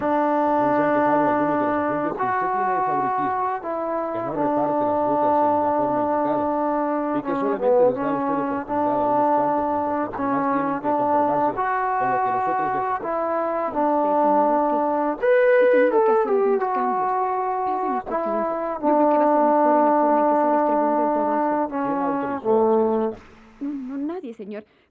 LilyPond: \new Staff \with { instrumentName = "trombone" } { \time 4/4 \tempo 4 = 83 d'2. fis'4~ | fis'4 e'4 d'2~ | d'2 cis'8 b8 cis'4 | d'2 cis'4 d'4 |
fis'2 e'4 d'4~ | d'4 b'4 a'8 g'8 fis'4~ | fis'4 e'4 d'2~ | d'2 cis'4 a4 | }